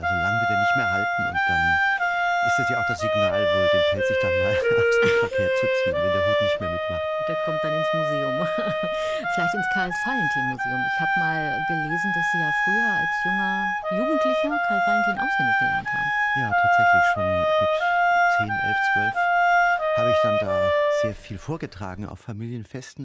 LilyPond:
\new Staff \with { instrumentName = "clarinet" } { \time 4/4 \tempo 4 = 91 f''2 g''4 f''4~ | f''8 dis''8 d''4 c''4 ais'4 | c''4 d''4 dis''2~ | dis''2 f''8 fis''8 gis''4 |
g''2 gis''2~ | gis''4 dis''4 f''4 g''4 | gis''4 f''4 dis''4 f''4 | g''4 f''4 dis''4 d''4 | }